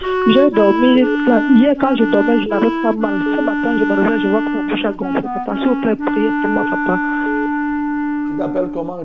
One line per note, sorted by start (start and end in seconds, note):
0.01 0.50 F#4
0.50 0.99 E4
0.99 1.73 D4
1.75 1.96 C#4
1.96 2.46 D4
2.46 2.96 E4
2.97 4.95 D4
4.97 5.21 C#4
5.21 5.46 B3
5.46 5.96 C#4
5.96 8.93 D4